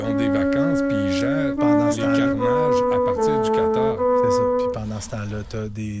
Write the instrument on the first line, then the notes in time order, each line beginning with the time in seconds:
bassoon
0.00 C#4
1.56 D4
1.96 C#4
2.38 B3
3.15 A3
3.95 B3